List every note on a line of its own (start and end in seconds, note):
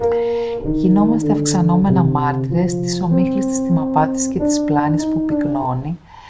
0.00 0.62 A#3
0.64 1.20 D#3
1.20 1.83 D3
1.88 2.50 C3
2.50 3.10 F3
3.10 4.35 C4
4.39 4.99 D4
4.99 5.29 D#4
5.29 5.61 D4